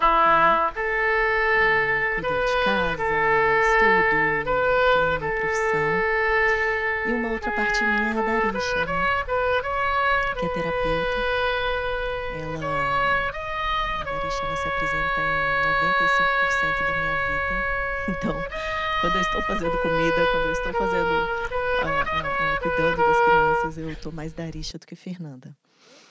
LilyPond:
\new Staff \with { instrumentName = "oboe" } { \time 4/4 \tempo 4 = 81 e'4 a'2 b'4 | a'2 b'4 a'4~ | a'2 gis'4 a'8 b'8 | cis''8 b'8 cis''4 b'2~ |
b'4 cis''4 dis''4 cis''4~ | cis''1~ | cis''4 dis''4. b'4. | ais'4 b'8 cis''16 dis''16 cis''8 b'8 ais'4 | }